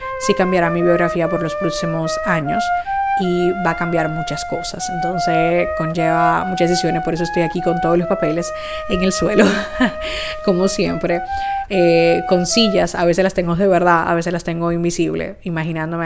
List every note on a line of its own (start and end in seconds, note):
0.00 0.59 C5
0.61 0.77 D5
0.77 1.17 D#5
1.21 2.01 D5
2.01 2.41 D#5
2.43 2.84 F5
2.84 3.22 G5
3.22 4.73 F5
4.76 5.12 F#5
5.12 5.52 F5
5.54 5.94 D#5
5.96 6.33 F5
6.33 7.13 F#5
7.13 7.54 G#5
7.56 7.96 F#5
7.99 8.35 E5
8.35 10.84 D#5
10.84 11.04 E5
11.07 11.26 F#5
11.26 11.66 G5
11.70 12.48 F#5
12.48 12.89 E5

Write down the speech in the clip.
sí cambiará mi biografía por los próximos años y va a cambiar muchas cosas. Entonces conlleva muchas decisiones, por eso estoy aquí con todos los papeles en el suelo, como siempre. Eh, con sillas, a veces las tengo de verdad, a veces las tengo invisible, imaginándome